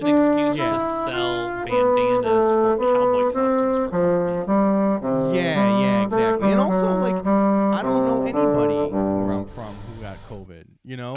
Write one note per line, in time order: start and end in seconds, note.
0.00 0.56 D4
0.57 1.12 E4
1.12 1.67 F4
1.68 2.23 B3
2.23 2.77 A3
2.77 3.33 B3
3.33 3.88 C4
3.91 4.46 F3
4.46 5.00 G3
5.00 5.54 C3
5.54 6.09 G3
6.09 6.37 A3
6.40 6.67 G3
6.67 7.23 F#3
7.24 7.79 G3
7.81 8.31 C3
8.31 8.87 D3
8.90 9.46 G2